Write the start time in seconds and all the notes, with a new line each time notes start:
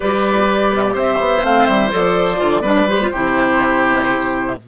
0.00 G3 G4 B4 D5
0.93 C4 C5 E5
1.19 B3
1.42 A3 C4 F5
1.66 G3 E5
1.90 F3 A4 D5
2.37 D3 F4
2.61 G3 D4 B4
2.88 G4 C5
3.01 F4
3.11 C3 E4 G4